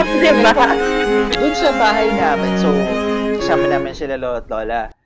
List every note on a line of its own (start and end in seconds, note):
0.00 0.54 D#4
0.00 0.54 C5
0.00 0.52 G#5
0.06 0.55 G#3
0.54 0.79 A#3
0.54 0.80 C#4
0.54 1.81 G#4
0.54 1.32 F#5
0.79 1.05 C4
0.79 1.05 D#4
1.05 1.31 G#3
1.05 1.30 C4
1.30 2.84 C#4
1.30 1.58 C#4
1.30 2.35 F5
1.58 1.84 C4
1.81 2.10 A#3
1.81 2.83 A#4
2.11 2.34 G#3
2.34 2.86 F#3
2.34 3.38 D#5
2.83 3.39 G#3
2.83 3.36 C4
2.83 3.87 G#4
3.38 3.91 C#3
3.38 3.92 F4
3.38 3.90 C#5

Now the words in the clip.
diba? Doon sa bahay namin, so, kasama namin sila lolo at lola.